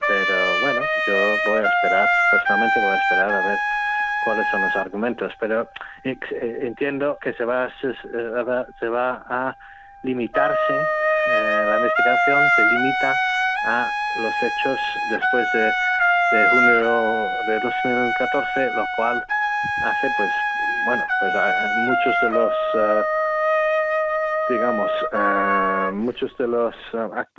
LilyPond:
\new Staff \with { instrumentName = "trumpet" } { \time 4/4 \tempo 4 = 74 d''4 dis''4 f''4 g''4 | gis''2 g''2~ | g''1~ | g''8. dis''2 f''4 fis''16~ |
fis''8. gis''2 fis''4 f''16~ | f''8. fis''2. gis''16~ | gis''2 fis''4 f''8 dis''8~ | dis''2. cis''4 | }